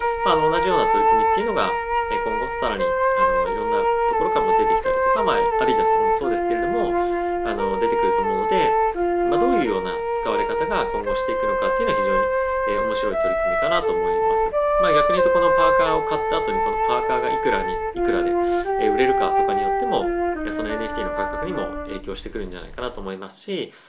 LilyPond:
\new Staff \with { instrumentName = "flute" } { \time 4/4 \tempo 4 = 87 ais'4 a'4 ais'2 | c''4 ais'4 a'4 c''8 ais'8 | a'4 f'2 ais'4 | a'4 f'4 ais'2 |
c''2. e''4 | a'4 d''4 c''4 a'4~ | a'2 f'4 g'4~ | g'4 f'8 dis'8 d'2 | }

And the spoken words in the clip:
まあ、あの同じような取り組みっていうのが今後さらにあのいろんなところからも出てきたりとか、まあ、アリダスとかもそうですけれどもあの出てくると思うので、まあ、どういうような使われ方が今後していくのかっていうのは非常に、えー、面白い取り組みかなと思います。まあ、逆に言うとこのパーカーを買った後にこのパーカーがいくらにいくらで売れるかとかによっても その NFT の価格にも影響してくるんじゃないかなと思いますし、